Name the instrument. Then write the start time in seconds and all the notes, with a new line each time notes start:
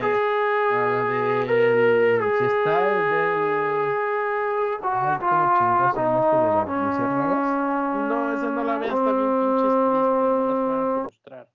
trombone
0.01 G#4
1.47 A#4
2.20 G#4
4.82 F#4
5.20 F4
5.95 D#4
6.66 C#4
8.90 C4